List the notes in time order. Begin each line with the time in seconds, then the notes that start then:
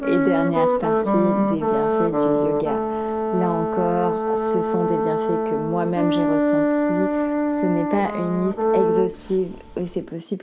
0.00 C#4
0.52 B3
0.81 A3
1.04 G3
1.60 A3
2.10 D3
2.64 A3
5.94 D4
8.01 G#3
8.56 A3